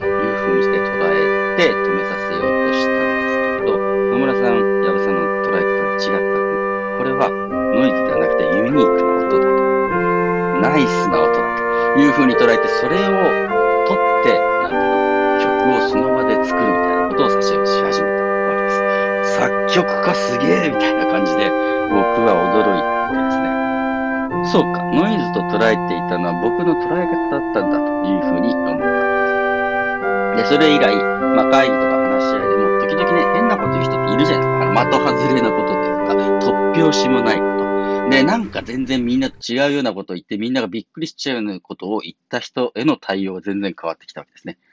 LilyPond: <<
  \new Staff \with { instrumentName = "trumpet" } { \time 4/4 \tempo 4 = 50 d''2 dis''4 d''4~ | d''2~ d''16 dis''8 d''8 c''8.~ | c''4~ c''16 d''4. dis''8 f''8.~ | f''16 g''4 dis''4 d''4.~ d''16~ |
d''4~ d''16 g''2~ g''8.~ | g''16 a''2.~ a''8. | g''4 f''4 e''4 d''4 | c''2 b'2 | }
  \new Staff \with { instrumentName = "horn" } { \time 4/4 b'2 c''4 b'4~ | b'2~ b'16 c''4 f'8 g'16~ | g'16 a'4 ais'2 c''8.~ | c''16 g'4. a'8 b'4.~ b'16~ |
b'4~ b'16 c''4 d''4 c''8.~ | c''2. d''4~ | d''4 b'4 c''4 b'4 | g'4 a'4 g'2 | }
  \new Staff \with { instrumentName = "trombone" } { \time 4/4 g'1~ | g'2.~ g'16 c'8.~ | c'16 f'2 g'4 f'8.~ | f'16 d'4 dis'8 f'8 g'4.~ g'16~ |
g'2~ g'16 f'4 e'8.~ | e'16 f'2.~ f'8. | g'2.~ g'8 f'8 | e'4 d'2. | }
  \new Staff \with { instrumentName = "tuba" } { \time 4/4 g2 c'4 g4~ | g2~ g16 c'8 ais8 a8 g16~ | g16 f4 ais4 a8 g8 a8.~ | a16 b4 c'4 g4.~ g16~ |
g4~ g16 dis'4 ais4 c'8.~ | c'16 f4.~ f16 f'8 e'8 d'8 c'8 | b4 g4 c'4 g4 | c4 fis4 g2 | }
>>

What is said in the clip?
いうふうにして捉えて止めさせようとしたんですけれど、野村さん、矢部さんの捉え方で違ったんでね。これはノイズではなくてユニークな音だと。ナイスな音だというふうに捉えて、それを取って、なんていうの？曲をその場で作るみたいなことをさし始めたわけです。作曲家すげえみたいな感じで、僕は驚いてですね。そうか、ノイズと捉えていたのは僕の捉え方だったんだというふうに思ったわけです。で、それ以来、まあ会議とか話し合いでも、時々ね、変なこと言う人っているじゃないですか。あの、的外れなことというか、突拍子もないこと。で、なんか全然みんなと違うようなことを言って、みんながびっくりしちゃうようなことを言った人への対応が全然変わってきたわけですね。